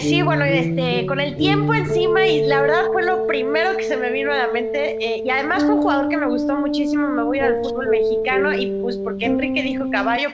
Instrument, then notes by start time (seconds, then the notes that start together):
tuba
0.00 D3
0.46 E3
0.89 F#3
1.38 D3
1.88 A3
5.53 D4
7.40 A#3
7.84 A3
8.30 G3
9.24 C4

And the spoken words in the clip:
sí, bueno, este, con el tiempo encima y la verdad fue lo primero que se me vino a la mente eh, y además fue un jugador que me gustó muchísimo, me voy al fútbol mexicano y pues porque Enrique dijo caballo,